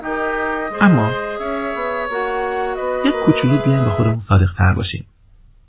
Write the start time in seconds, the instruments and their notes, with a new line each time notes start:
0.00 bassoon D#3, clarinet D#4, oboe G4, flute D#5
0.69 bassoon G#3, clarinet G#4, oboe C5
1.38 bassoon C#4, oboe C#5, flute E5
1.74 bassoon B3
2.09 bassoon A#3, clarinet F#4, flute F#5
2.75 bassoon B3, oboe B4, flute D#5
3.11 bassoon A#3
3.45 bassoon G#3, clarinet G#4, flute E5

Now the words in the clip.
اما یک کوچولو بیایم با خودمون صادق تر باشیم.